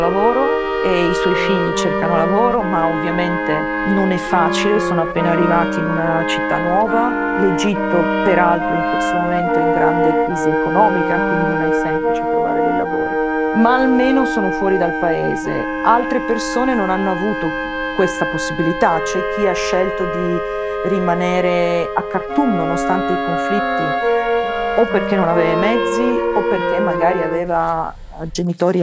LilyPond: <<
  \new Staff \with { instrumentName = "flute" } { \time 4/4 \tempo 4 = 70 dis''2 d''4 c''4~ | c''4 cis''4 dis''8 cis''8 c''4 | ais'4 dis''4 f''2 | g''2 f''4 g''4~ |
g''2 gis''2~ | gis''2 dis''2~ | dis''2 f''2~ | f''4 dis''4 cis''4 c''4 | }
  \new Staff \with { instrumentName = "oboe" } { \time 4/4 ais'2. gis'4~ | gis'2 ais'4 gis'4 | f'4 ais'4 c''4 ais'4~ | ais'1~ |
ais'2 c''2~ | c''1~ | c''2 cis''2~ | cis''4. c''4 ais'4 a'8 | }
  \new Staff \with { instrumentName = "clarinet" } { \time 4/4 g'2. dis'4~ | dis'4 f'4 dis'2 | d'4 dis'2 d'4 | dis'2~ dis'8 d'8 dis'4~ |
dis'1~ | dis'2 gis'2~ | gis'1 | ais'4. f'2~ f'8 | }
  \new Staff \with { instrumentName = "bassoon" } { \time 4/4 dis4. f8 g4 gis4~ | gis4 g8 f8 g4 gis4~ | gis4 g4 gis4 ais4 | dis8 f8 g8 dis8 ais4 dis4~ |
dis2 gis2~ | gis1~ | gis2 cis'4. c'8 | ais8 gis8 g8 a8 ais4 f4 | }
>>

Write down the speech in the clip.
lavoro e i suoi figli cercano lavoro, ma ovviamente non è facile, sono appena arrivati in una città nuova. L'Egitto, peraltro, in questo momento è in grande crisi economica, quindi non è semplice trovare dei lavori. Ma almeno sono fuori dal paese. Altre persone non hanno avuto questa possibilità, c'è chi ha scelto di rimanere a Khartoum nonostante i conflitti o perché non aveva i mezzi o perché magari aveva eh, genitori